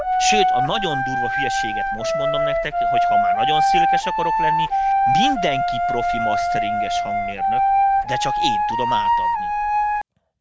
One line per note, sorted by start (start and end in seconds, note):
0.00 0.67 F#5
0.68 1.98 G5
1.98 2.65 E5
2.70 3.34 F5
3.34 4.00 G5
4.01 4.68 A5
4.69 5.35 G5
5.35 7.35 F5
7.37 8.03 G5
8.04 8.70 G#5
8.70 9.35 A#5
9.35 10.02 G#5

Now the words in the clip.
Sőt, a nagyon durva hülyeséget most mondom nektek, hogy ha már nagyon szilkes akarok lenni, mindenki profi masteringes hangmérnök, de csak én tudom átadni.